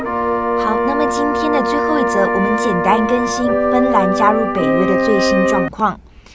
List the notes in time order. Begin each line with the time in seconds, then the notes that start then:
0.00 A#3 F4 A#4 D5
3.41 B3 G4 D5
4.56 C4 C5 D#5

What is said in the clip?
好，那么今天的最后一则，我们简单更新芬兰加入北约的最新状况。